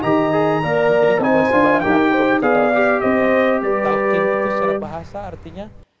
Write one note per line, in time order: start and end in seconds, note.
0.00 0.63 D#3
0.00 0.32 G4
0.00 0.60 D#5
0.00 1.22 A#5
0.32 0.62 G#4
0.61 1.19 A#3
0.61 1.22 A#4
0.61 1.21 D5
1.19 1.49 C4
1.19 1.51 D#4
1.19 1.81 C5
1.19 1.80 G#5
1.51 1.82 D4
1.51 1.81 F4
1.80 2.42 D#4
1.80 2.42 G4
1.80 2.10 A#4
1.80 2.40 G5
2.10 2.40 C5
2.41 3.02 B3
2.41 2.72 G#4
2.41 3.01 D5
2.41 3.00 F5
2.73 4.83 G4
3.00 3.62 C4
3.00 3.61 C5
3.00 3.60 D#5
3.62 4.82 G3
3.62 4.83 B4
3.62 4.83 D5